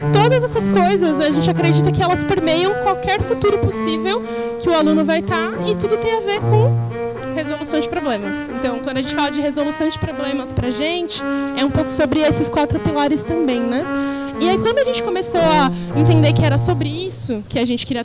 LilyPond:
\new Staff \with { instrumentName = "double bass" } { \time 4/4 \tempo 4 = 113 d4 g4 fis8 e8 d4 | d'8 c'8 b4 c'8 ais8 a4 | ais4 g4 a8 f8 ais4 | ais,4 ais8 c'8 d'8 ais8 dis'8 d'8 |
c'4 d'4 dis'4 c'4 | gis4 cis'4 c'4 ais4 | gis4 ais8 c'8 cis'4 a4 | ais4 f4 ais,2 | }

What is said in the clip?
todas essas coisas, a gente acredita que elas permeiam qualquer futuro possível que o aluno vai estar tá, e tudo tem a ver com resolução de problemas. Então, quando a gente fala de resolução de problemas para a gente, é um pouco sobre esses quatro pilares também, né? E aí, quando a gente começou a entender que era sobre isso que a gente queria